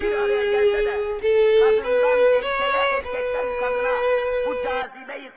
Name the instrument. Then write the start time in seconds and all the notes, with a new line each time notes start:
violin
0.00 G#4
1.21 A4
1.83 B4
2.41 C#5
3.03 B4